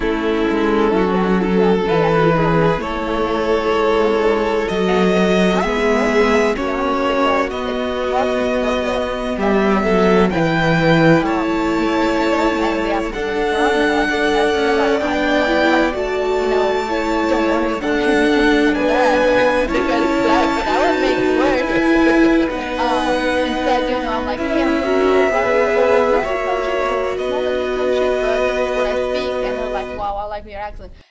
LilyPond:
<<
  \new Staff \with { instrumentName = "violin" } { \time 4/4 \tempo 4 = 64 a'2 b'4 cis''4~ | cis''4 dis''4 e''4 cis''4 | dis''2 e''4 g''4 | a''2 fis''2 |
g''4 a''2 fis''4 | gis''4 a''2 gis''4 | fis''2 e''2~ | e''4 dis''2. | }
  \new Staff \with { instrumentName = "violin" } { \time 4/4 e'4 fis'8 a'4 gis'8 a'4~ | a'2 gis'4 fis'4~ | fis'2 g'8 a'8 b'4 | cis''2 a'4 d''4~ |
d''2 cis''4 a'4 | b'4 cis''4 b'2~ | b'2~ b'8 ais'8 b'4 | cis''4 b'2. | }
  \new Staff \with { instrumentName = "viola" } { \time 4/4 cis'2 e'2~ | e'4 fis'4 b4 cis'4 | b2. e'4~ | e'2 d'4 a'4 |
d'8 e'8 fis'4 e'4 d'4~ | d'4 e'4 fis'4 e'4 | dis'2 e'8 fis'8 gis'4 | fis'1 | }
  \new Staff \with { instrumentName = "cello" } { \time 4/4 a8 gis8 fis4 e4 a4 | gis4 fis4 gis4 ais4 | b2 g8 fis8 e4 | a2 d'4. cis'8 |
b4 a2 d'4 | b4 cis'4 dis'4 e'4 | b2 cis'4 b4 | ais4 b2. | }
>>